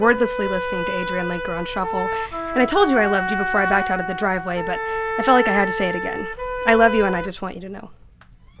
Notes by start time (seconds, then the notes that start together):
0.00 B4
1.82 A4
2.31 E4
2.73 F#4
4.55 A4
6.37 B4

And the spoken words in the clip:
wordlessly listening to Adrianne Lenker on shuffle, and I told you I loved you before I backed out of the driveway, but I felt like I had to say it again. I love you, and I just want you to know.